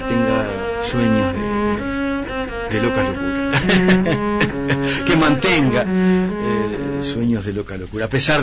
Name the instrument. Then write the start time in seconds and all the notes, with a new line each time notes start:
cello
0.00 C4
0.45 A#3
0.91 C4
1.34 G#3
1.78 C#4
2.28 C4
2.48 A#3
2.72 C4
3.14 C#4
3.62 F#3
4.04 G#3
4.51 C#3
4.97 C#4
5.19 C4
5.39 A#3
5.64 G#3
5.84 F#3
6.28 G#3
6.75 C#3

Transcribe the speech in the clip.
tenga sueños de, de, locas locuras, que mantenga eh, sueños de loca locura, a pesar